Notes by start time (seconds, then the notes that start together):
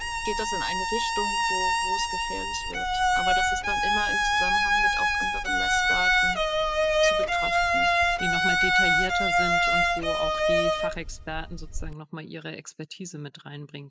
0.00 A#5
2.74 F#5
3.63 G#5
5.44 F#5
6.35 D#5
7.27 F5
8.18 F#5
9.09 F5
10.02 D#5